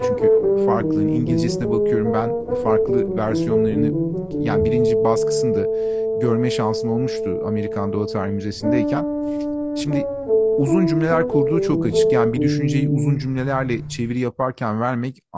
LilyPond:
\new Staff \with { instrumentName = "tuba" } { \time 4/4 \tempo 4 = 146 b8 a8 g4 dis4 e8 fis8 | gis4 ais4 b8 a8 g8 fis8 | e8 a8 d8 e8 fis8 d8 a4~ | a1~ |
a1~ | a4 d'2. | cis'4 a4 e'4 b8 a8 | g8 e8 a4 d2 | }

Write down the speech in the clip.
Çünkü farklı. İngilizcesine bakıyorum ben farklı versiyonlarını yani birinci baskısını da görme şansım olmuştu Amerikan Doğa Tarihi Müzesi'ndeyken. Şimdi uzun cümleler kurduğu çok açık. Yani bir düşünceyi uzun cümlelerle çeviri yaparken vermek